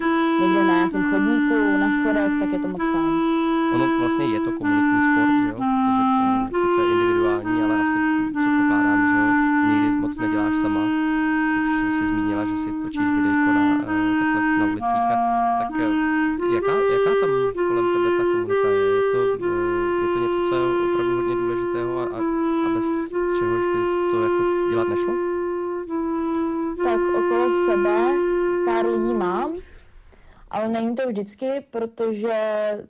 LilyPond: \new Staff \with { instrumentName = "clarinet" } { \time 4/4 \tempo 4 = 65 e'4 d'2 e'4~ | e'4 d'4 c'4 f'4 | dis'4 d'2 dis'4~ | dis'2 d'4 dis'4 |
ais4 dis'8. f'16 g'4 f'4 | g'4 f'2. | e'4 f'2. | e'4 f'2. | }